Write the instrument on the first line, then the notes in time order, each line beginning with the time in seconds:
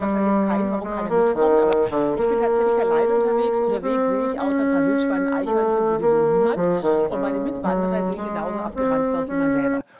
bassoon
0.00 G3
0.83 G#3
1.09 A#3
1.34 D#3
1.90 D3
2.17 A#3
3.81 C4
4.36 C#4
5.45 A3
6.00 A#3
6.56 F3
6.81 D#3
7.09 C#3
7.63 F#3
8.15 G#3
8.75 C4
9.27 C#4